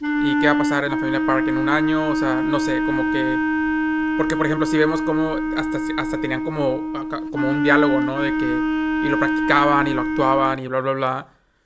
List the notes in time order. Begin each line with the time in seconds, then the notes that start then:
0.00 D4
0.85 D#4
7.33 D4
8.12 D#4